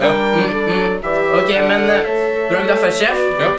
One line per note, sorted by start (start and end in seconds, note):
0.00 0.76 G3
0.00 1.01 D4
0.00 0.51 A#4
0.00 0.48 G5
0.48 1.02 A4
0.48 0.99 D5
0.77 1.02 F#3
1.02 1.53 E3
1.02 1.53 G4
1.02 1.26 D5
1.02 1.52 E5
1.26 1.52 C#5
1.52 2.05 D3
1.52 3.08 A4
1.52 2.04 D5
1.52 2.04 F#5
2.04 3.07 A3
2.04 3.07 C#5
2.04 3.06 E5
3.07 3.58 B3
3.07 3.34 F#4
3.07 3.58 B4
3.07 3.58 D5
3.35 3.58 G4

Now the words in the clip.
Ja. Mm, mm. Ok, men Brag, du er festsjef. Ja.